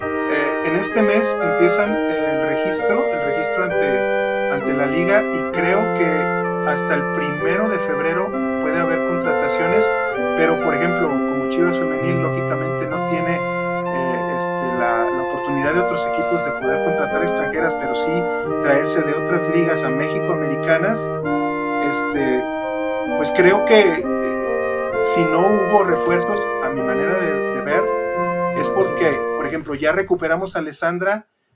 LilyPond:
<<
  \new Staff \with { instrumentName = "trumpet" } { \time 4/4 \tempo 4 = 65 dis''4. f''8 g''4 f''4 | g''4 e''4 f''4 d''4~ | d''4 e''4 f''4 g''8 f''8 | e''2 f''4 a''4~ |
a''4 f''4 g''4 f''4 | dis''2. f''4 | g''2 dis''4 f''8 dis''8 | d''4 dis''4 c''4 d''4 | }
  \new Staff \with { instrumentName = "horn" } { \time 4/4 ais'4 c''8 d''8 dis''4 d''4~ | d''4 c''2. | b'4 c''2 d''4 | c''1~ |
c''4 d''4 dis''4 ais'4~ | ais'1~ | ais'8 c''8 d''4 c''2 | ais'2 c''4. ais'8 | }
  \new Staff \with { instrumentName = "trombone" } { \time 4/4 g'4 gis'4 ais'2 | b'4 g'4 a'2 | g'2 a'4 g'4~ | g'2 f'2~ |
f'2 ais8 c'8 d'4 | g'2. f'4 | dis'4 d'4 g'4 f'4~ | f'4 g'4 f'2 | }
  \new Staff \with { instrumentName = "tuba" } { \time 4/4 dis'4 gis4 dis'4 ais8 gis8 | g4 c'4 f2 | g4 c'4 b8 a8 b4 | c'4 c4 f2 |
f'4 ais4 g8 gis8 ais4 | dis2. d'4 | dis'4 b4 c'8 ais8 a4 | ais8 gis8 g4 a8 f8 ais4 | }
>>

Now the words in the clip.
eh, en este mes empiezan el registro, el registro ante, ante la liga y creo que hasta el primero de febrero puede haber contrataciones pero por ejemplo, como Chivas Femenil, lógicamente no tiene eh, este, la, oportunidad de otros equipos de poder contratar extranjeras, pero sí traerse de otras ligas a México americanas, este, pues creo que eh, si no hubo refuerzos, a mi manera de, ver, es porque, por ejemplo, ya recuperamos a Alessandra,